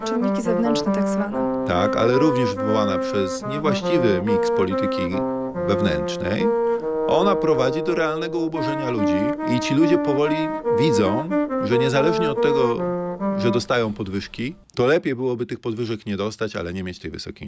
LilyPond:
\new Staff \with { instrumentName = "bassoon" } { \time 4/4 \tempo 4 = 141 a8 g8 f8 d8 g4 c4 | c'4 b4 c'2 | gis8 g8 f4 ais4 c'4 | c4 f2 ais4 |
dis1 | dis'4 d'4 dis'4 d'4 | dis'4 ais4 dis'8 d'8 c'8 ais8 | a4 ais4 f4 g4 | }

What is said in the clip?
Czynniki zewnętrzne tak zwane. Tak, ale również wywołana przez niewłaściwy miks polityki wewnętrznej, ona prowadzi do realnego ubożenia ludzi i ci ludzie powoli widzą, że niezależnie od tego, że dostają podwyżki, to lepiej byłoby tych podwyżek nie dostać, ale nie mieć tej wysokiej